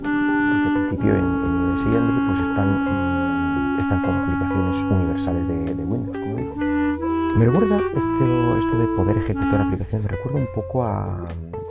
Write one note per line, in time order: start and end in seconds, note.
0.00 0.93 D4
0.95 6.53 C#4
6.53 6.97 D4
6.97 7.44 E4
7.44 7.90 F#4
7.91 9.30 E4
9.30 9.76 C#4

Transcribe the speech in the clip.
desde el principio en, iOS y Android pues están, mm, están como aplicaciones universales de, Windows, como digo. Me recuerda esto, esto de poder ejecutar aplicaciones, me recuerda un poco al